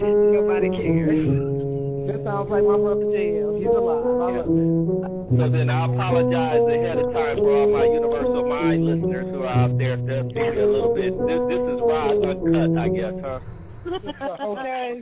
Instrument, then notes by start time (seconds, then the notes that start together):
tuba
0.00 G#3
0.59 F#3
0.84 E3
1.02 D#3
1.25 C#3
2.48 G#3
3.64 A#3
4.02 B3
4.45 E3
4.86 F#3
5.29 B2
6.09 B3
6.50 A#3
6.93 B3
7.13 A#3
7.35 G#3
7.77 A#3
8.19 B3
8.59 E3
9.01 F#3
9.53 B2
10.35 A#3
10.54 G#3
10.79 A#3
10.95 F#3
11.18 B3
11.80 A#3
12.02 G#3
12.20 F#3
12.41 E3
12.83 F#3